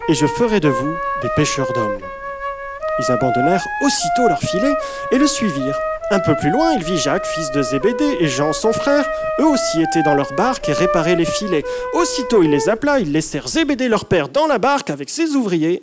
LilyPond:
\new Staff \with { instrumentName = "flute" } { \time 4/4 \tempo 4 = 150 ais'4. c''8 cis''4 dis''8 cis''8 | c''4 cis''2 dis''4 | f''4 gis''4 f''4 dis''4 | cis''2 dis''4 e''4 |
fis''4 dis''2~ dis''8 b'8~ | b'8 cis''4 dis''2 e''8~ | e''8 g''4 cis''4 d''4 e''8 | d''8 cis''8 b'2 a'4 | }